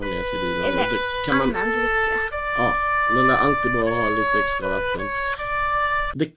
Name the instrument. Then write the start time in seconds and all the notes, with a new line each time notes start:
oboe
0.01 B4
1.53 A4
2.31 D5
3.85 C#5
4.62 B4
4.98 C#5
5.38 D5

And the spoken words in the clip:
ha med sig i bilen. Eller och det kan man, Annan dricka. Ja, men det är alltid bra att ha lite extra vatten. Det